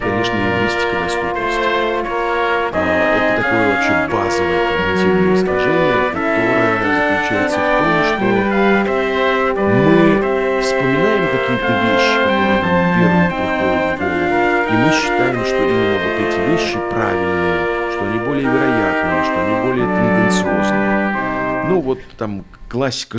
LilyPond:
<<
  \new Staff \with { instrumentName = "trumpet" } { \time 4/4 \tempo 4 = 88 d''2 c''4 cis''4 | dis''4 f''4 cis''2 | d''4 e''4 fis''4 g''4~ | g''8 f''8 e''4 d''4 e''4~ |
e''4 f''4 g''8 a''4 g''8~ | g''8 f''4 g''8 f''8 dis''4.~ | dis''8 d''2~ d''8 ais'4 | c''4 d''4 b'4 c''4 | }
  \new Staff \with { instrumentName = "oboe" } { \time 4/4 ais'2 c''4 ais'4 | gis'2 ais'2 | b'4 a'2 d''4 | c''16 b'8. c''4 b'4 c''4~ |
c''1~ | c''4 ais'4. c''4.~ | c''8 ais'2~ ais'8 g'4~ | g'4 a'4 g'2 | }
  \new Staff \with { instrumentName = "horn" } { \time 4/4 f'1 | dis'4 cis'8 dis'8 f'4 fis'4~ | fis'4 e'4 d'2 | g'1~ |
g'4 c'2 d'8 dis'8~ | dis'8 f'4 dis'8 f'8 g'4 f'8~ | f'2. dis'4~ | dis'4 d'2 dis'4 | }
  \new Staff \with { instrumentName = "cello" } { \time 4/4 ais,4 ais4 a4 ais4 | c'4 cis'4 ais4 fis4 | b4 cis'4 d'8. c'16 b8 a8 | g4 c'4 g4 c'4~ |
c'8 ais8 a4 g8 f4 c'8~ | c'8 d'4 dis'8 d'8 c'8 ais8 a8~ | a8 ais2~ ais8 dis'4 | c'4 fis4 g4 c4 | }
>>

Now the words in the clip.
конечно, евристика доступности. Э, это такое вообще базовое когнитивное искажение, которое заключается в том, что мы вспоминаем какие-то вещи, которые нам первыми приходят в голову, и мы считаем, что именно вот эти вещи правильные, что они более вероятные, что они более тенденциозные– ну, вот там классика